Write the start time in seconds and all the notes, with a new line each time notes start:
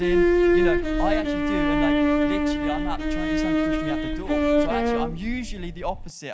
0.00 F4
0.82 D#4
1.23 D4
2.98 D#4
4.28 D4
4.69 A#3